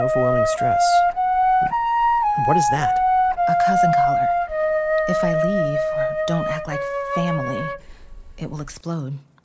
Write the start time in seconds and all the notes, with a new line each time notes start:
0.00 D#5
0.57 F5
1.13 F#5
1.70 A#5
2.22 G#5
2.78 F#5
3.35 F5
4.46 D#5
6.69 C#5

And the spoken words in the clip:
overwhelming stress. What is that? A cousin collar. If I leave or don't act like family, it will explode.